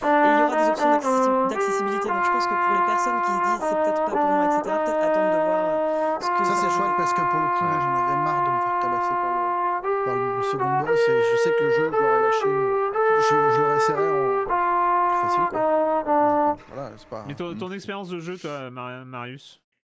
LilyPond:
\new Staff \with { instrumentName = "trombone" } { \time 4/4 \tempo 4 = 116 d'4 dis'8 d'8 c'4 g'4 | f'2. dis'4 | d'4 dis'2. | f'1~ |
f'2. g'4~ | g'8 fis'8 ais'2 a'4 | g'4 a'2 g'4 | f'2 dis'4 d'4 | }